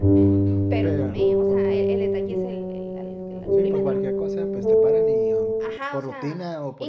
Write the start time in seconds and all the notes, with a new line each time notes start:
0.00 G2
1.16 G3
2.29 F#3
3.47 G3
4.62 A3